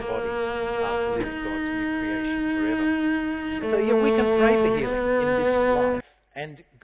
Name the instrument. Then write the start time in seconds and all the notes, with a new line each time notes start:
cello
0.00 A#3
1.23 D#4
3.62 A3
4.82 B3